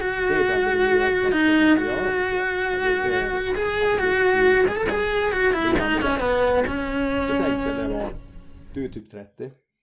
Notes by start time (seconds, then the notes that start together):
0.00 F#4
1.32 D#4
1.76 F#4
3.55 G#4
3.98 F#4
4.67 G#4
4.76 A4
4.89 G#4
5.32 F#4
5.53 E4
5.79 D#4
6.01 C#4
6.19 B3
6.66 C#4